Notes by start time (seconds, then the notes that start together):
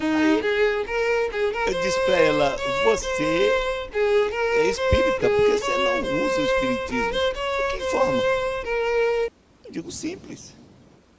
0.00 D#4
0.41 G#4
0.86 A#4
1.32 G#4
1.53 A#4
1.71 C5
2.57 C#5
3.01 C5
3.93 G#4
4.31 A#4
4.76 C5
5.20 G#4
5.61 C#5
6.03 C5
6.91 A#4
7.12 C5
7.35 C#5
7.78 C5
8.64 A#4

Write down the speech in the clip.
Aí eu disse para ela, você é espírita, porque você não usa o espiritismo. Que forma? Eu digo simples.